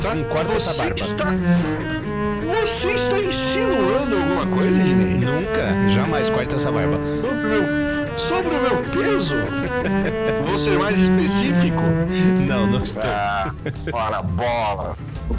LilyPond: \new Staff \with { instrumentName = "cello" } { \time 4/4 \tempo 4 = 149 ais2~ ais8 gis8 fis8 f8 | dis8 dis'8 gis4 ais4 b4 | c'2 cis'4 fis4~ | fis4 b8 a8 g4 a4 |
d2 d'2 | ais4 b4 cis'4 d'8 cis'8 | b8 g8 a4 d4 fis4 | g8 f8 e4 fis4 g4 | }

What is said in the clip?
Tá, Corta essa barba. Está... Você está insinuando alguma coisa, Dinei? Nunca, jamais corta essa barba. Sobre meu, sobre o meu peso? Vou ser mais específico? Não, não estou. Ah, para bola.